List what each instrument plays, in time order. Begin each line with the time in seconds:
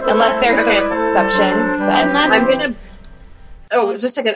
0.00 bassoon B3, oboe E4, clarinet A4, flute C5
0.27 bassoon A3
0.43 bassoon G#3, clarinet E4, oboe B4
0.49 flute D5
0.89 bassoon A3, oboe A4, flute C5
1.13 bassoon G3
1.32 bassoon F#3, clarinet D4
1.77 bassoon G3, oboe G4, flute B4
2.00 bassoon F#3
2.19 bassoon E3, clarinet C4, flute C5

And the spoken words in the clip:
unless there's Okay. the exception. But And that's I'm gonna. Oh, just a second.